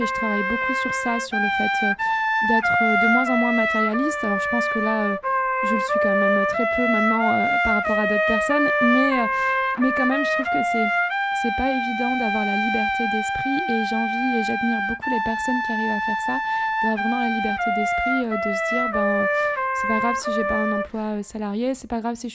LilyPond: \new Staff \with { instrumentName = "trumpet" } { \time 4/4 \tempo 4 = 92 c''2 g''4 a''4 | f''4 e''4 d''2 | c''4 d''4 e''4 f''4 | dis''4 d''4 c''4 d''8 dis''8 |
f''4 g''2.~ | g''2. a''4~ | a''2 g''4 f''4 | e''4 d''4 c''4 d''4 | }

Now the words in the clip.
Et je travaille beaucoup sur ça, sur le fait euh, d'être euh, de moins en moins matérialiste. Alors je pense que là, je le suis quand même très peu maintenant par rapport à d'autres personnes. Mais, mais quand même, je trouve que c'est c'est pas évident d'avoir la liberté d'esprit et j'envie et j'admire beaucoup les personnes qui arrivent à faire ça, d'avoir vraiment la liberté d'esprit, de se dire ben c'est pas grave si j'ai pas un emploi euh, salarié, c'est pas grave si je